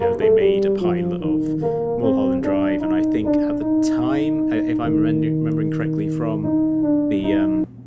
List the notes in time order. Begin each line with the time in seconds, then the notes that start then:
0.00 A#3
0.21 A3
0.39 G3
0.80 F3
1.20 D#3
1.62 A#3
2.01 C4
2.44 D4
2.80 D#4
3.25 D4
3.60 D#4
4.83 D#3
6.43 D#4
6.82 D4
7.23 D#4